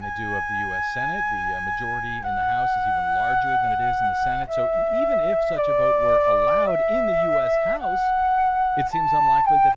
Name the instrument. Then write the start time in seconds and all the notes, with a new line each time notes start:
flute
0.00 G#5
2.22 F#5
4.46 E5
5.57 D5
6.66 E5
7.78 F#5
8.90 A5
9.45 G5